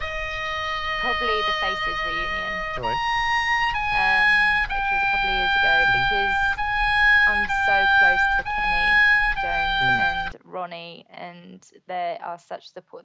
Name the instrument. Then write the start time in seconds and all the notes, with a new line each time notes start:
oboe
0.00 D#5
2.83 A#5
3.73 G#5
4.69 G5
6.57 G#5
7.48 G5
8.45 G#5
9.36 G5